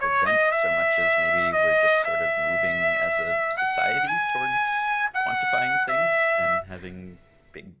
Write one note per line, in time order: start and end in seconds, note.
0.00 0.26 C#5
0.26 0.51 D#5
0.51 1.52 E5
1.52 2.03 D#5
2.04 3.57 E5
3.57 4.07 F#5
4.07 5.10 G#5
5.13 5.88 F#5
5.88 6.65 E5